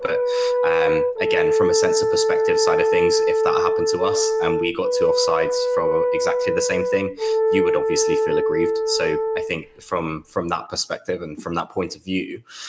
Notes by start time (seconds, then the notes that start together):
0.00 B4
1.15 A4
4.81 B4
7.17 A4